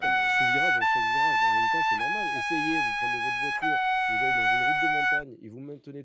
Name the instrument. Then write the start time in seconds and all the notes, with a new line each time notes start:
trumpet
0.01 F#5
0.80 A5
1.99 G#5
3.61 F#5